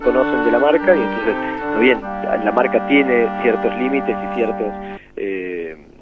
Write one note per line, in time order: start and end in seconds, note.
0.00 0.81 D3
0.00 1.19 D4
0.00 0.77 F#4
0.00 0.79 A4
0.77 1.20 G3
0.77 1.57 G4
0.77 1.19 A#4
1.20 1.59 C3
1.20 1.60 D#4
1.20 2.00 A4
1.57 1.99 D3
1.57 1.90 D4
1.57 1.97 F#4
1.90 2.00 C4
2.00 4.97 G3
2.00 4.97 A#3
2.00 4.97 D4
2.00 4.97 G4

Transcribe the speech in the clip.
conocen de la marca y entonces, está bien, la marca tiene ciertos límites y ciertos... Eh,